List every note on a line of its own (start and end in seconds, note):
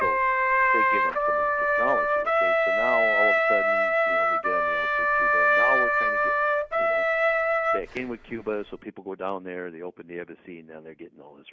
0.00 1.11 C5
1.14 2.25 D5
2.25 4.43 E5
4.43 6.66 D5
6.71 7.82 E5